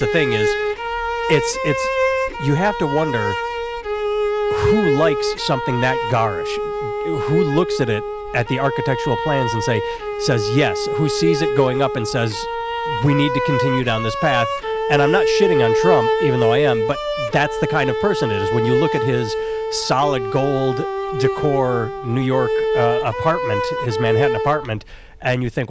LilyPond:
\new Staff \with { instrumentName = "violin" } { \time 4/4 \tempo 4 = 78 gis'4 ais'4 c''4 ais'4~ | ais'4 gis'2 ais'4 | gis'2. ais'4~ | ais'4 gis'2. |
ais'4 b'4 cis''4 a'4~ | a'2 d''8 a'4.~ | a'2 g'2~ | g'4 a'4 b'4 a'4 | }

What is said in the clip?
the thing is, it's it's you have to wonder who likes something that garish, who looks at it at the architectural plans and say says yes, who sees it going up and says we need to continue down this path. And I'm not shitting on Trump, even though I am, but that's the kind of person it is. When you look at his solid gold decor New York uh, apartment, his Manhattan apartment, and you think,